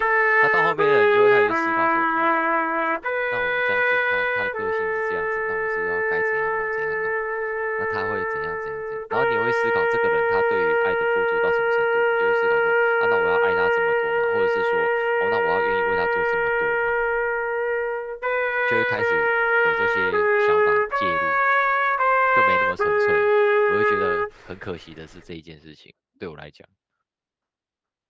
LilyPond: \new Staff \with { instrumentName = "trumpet" } { \time 4/4 \tempo 4 = 79 a'4 gis'4 e'2 | b'2 a'2~ | a'1 | ais'1~ |
ais'1~ | ais'1 | b'4 ais'4. gis'4 cis''8~ | cis''4 c''4 gis'2 | }